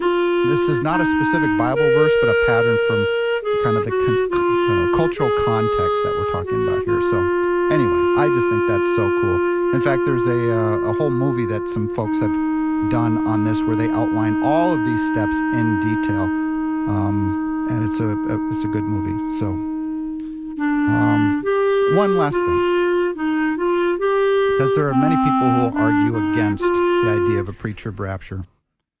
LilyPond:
\new Staff \with { instrumentName = "clarinet" } { \time 4/4 \tempo 4 = 70 f'4 dis'4 ais'2 | gis'8 fis'8 f'4 gis'4. fis'8 | f'1~ | f'2 dis'2~ |
dis'1~ | dis'1 | d'4 g'4 f'4 dis'8 f'8 | g'4 c'4 d'8 dis'8 f'4 | }